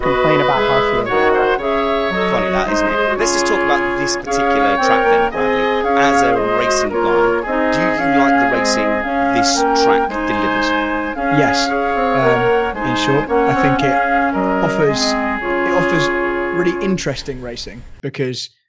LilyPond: <<
  \new Staff \with { instrumentName = "flute" } { \time 4/4 \tempo 4 = 113 dis''4 e''4 fis''4 e''4 | dis''2 cis''2 | f''4 g''4 gis''4 f''4 | dis''4 cis''4 dis''4 f''4 |
dis''4 f''4 g''4 gis''4~ | gis''4 f''2 fis''4 | gis''4 fis''4 f''4 dis''4~ | dis''4 cis''2. | }
  \new Staff \with { instrumentName = "oboe" } { \time 4/4 b'2 cis''8 c''8 cis''4~ | cis''4 c''4 gis'2 | cis''2 dis''4 cis''4 | c''4 ais'4 gis'2~ |
gis'2 ais'4 c''4~ | c''4 gis'4 cis''2 | c''4 cis''4 gis'4 ais'4 | gis'1 | }
  \new Staff \with { instrumentName = "clarinet" } { \time 4/4 fis'4 gis'4 fis'4 gis'4 | a'8 fis'8 dis'8 gis'16 fis'16 f'2 | gis'4 ais'4 gis'2~ | gis'8 fis'8 f'4 dis'4 cis'4 |
gis4 cis'2 dis'4~ | dis'4 cis'4 gis'4 ais'4 | dis'4 cis'2. | c'4 f'2. | }
  \new Staff \with { instrumentName = "bassoon" } { \time 4/4 b4 gis4 dis4 cis4 | fis4 gis4 cis2 | cis'4 c'8 ais8 c'4 cis'4 | gis4 ais4 c'4 cis'4 |
c'4 cis'4 ais4 gis4~ | gis4 cis'4. c'8 ais4 | gis4 ais8 c'8 cis'4 fis4 | gis4 cis2. | }
>>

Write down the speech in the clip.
complain about how slow they were. Funny that, isn't it? Let's just talk about this particular track then, Bradley. As a racing guy, do you like the racing this track delivers? Yes. Um, in short, I think it offers it offers really interesting racing because